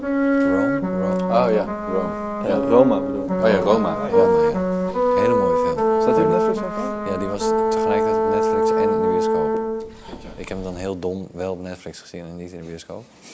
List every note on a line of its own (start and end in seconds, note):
0.00 0.81 C#4
0.81 1.63 F#3
1.65 2.46 G#3
2.46 3.27 C#3
3.27 3.67 F#3
3.67 4.08 G#3
4.11 4.52 A#3
4.52 4.92 F#3
4.92 5.75 B3
5.75 6.55 A3
6.55 7.37 G#3
7.38 9.85 A3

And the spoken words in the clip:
Rome? Ro Oh ja, Rome. Eh, Ja. Roma bedoel je? Oh ja, Roma. Roma, ja. Hele mooie film. Staat die Maar op Netflix ook al? Ja, die was tegelijkertijd op Netflix en in de bioscoop. Klopt, ja. Ik heb hem dan heel dom wel op Netflix gezien en niet in de bioscoop.